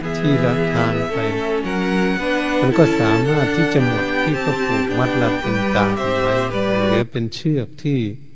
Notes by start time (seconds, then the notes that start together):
0.00 E3 B3 G#4 E5
1.09 A3 C#4 A4
1.64 F#3 A#4 F#5
2.16 B3 D4 B4
2.69 C#4 E4 A4 A5
3.25 D4 F#5
3.77 B3 G4 G5
4.32 C4 A5
4.87 B3 D4 G5
5.41 G3 G4 B4
5.95 C4 C5 E5
6.49 G3 B4 D5
6.79 F#4
6.91 F4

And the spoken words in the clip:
ที่ละทางไปมันก็สามารถที่จะหมดที่เขาผูกมัดรัดตึงตากันไว้นั้นเหลือเป็นเชือกที่